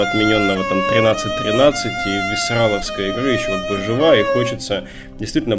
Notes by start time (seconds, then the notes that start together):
0.00 F5
0.55 C#5
1.12 D#5
1.70 F5
2.85 D#5
3.99 C#5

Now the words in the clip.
отмененного там 13-13 и висраловской игры еще как бы жива, и хочется действительно